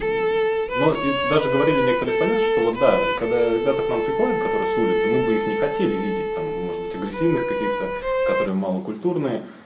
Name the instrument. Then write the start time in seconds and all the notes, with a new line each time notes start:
violin
0.00 A4
0.68 B4
0.94 C#5
1.38 B4
2.04 A4
2.74 B4
3.22 A4
7.12 B4
8.02 C5